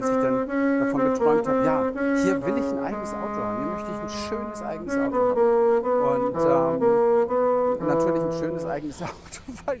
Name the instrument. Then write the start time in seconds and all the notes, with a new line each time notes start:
bassoon
0.00 C4
0.47 C#4
0.96 C4
1.19 A#3
1.44 C4
1.94 C#4
2.39 C#3
2.90 G#3
4.85 C#4
5.11 B3
5.34 A#3
5.82 B3
6.33 E3
6.79 A#3
7.27 B3
7.79 E3